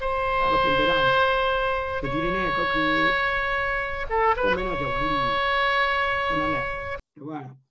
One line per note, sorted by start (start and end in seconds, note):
0.00 2.02 C5
2.02 4.06 C#5
4.09 4.35 A4
4.36 4.56 B4
4.56 6.98 C#5